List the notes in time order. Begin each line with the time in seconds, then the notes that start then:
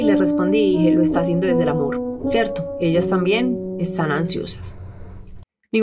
0.00 D4
0.73 D#4
1.12 C#4
1.46 B3
2.23 C#4
2.93 F#3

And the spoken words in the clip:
y le respondí y dije, lo está haciendo desde el amor, ¿cierto? Ellas también están ansiosas. Mi